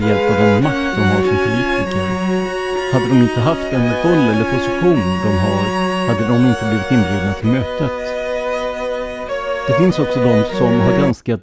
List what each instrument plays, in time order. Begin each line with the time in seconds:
0.00 cello G#3, viola G#4, violin B4 F5
0.61 cello A#3, viola C#4, violin C#5 F#5
0.92 cello F#3, viola F#4
1.25 cello C#4, violin G#5
1.54 viola F4
1.85 cello F#3, viola F#4, violin A#5
2.45 cello F#4
2.77 cello F4
3.09 cello D#4, violin D#5
3.40 cello C#4
3.72 cello B3, violin G#5
4.32 cello C#4, viola F4, violin C#5
4.94 cello F#3, viola F#4, violin A#5
6.18 cello A#3, violin F#5
7.43 cello B3, violin B4 D#5
9.27 cello A#3, violin C#5
9.89 cello B3, violin B4 D#5
10.47 cello F#3, violin A#4 C#5
10.81 viola E4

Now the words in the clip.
hjälp av den makt de har som politiker. Hade de inte haft den roll eller position de har, hade de inte blivit inbjudna till mötet. Det finns också de som har granskat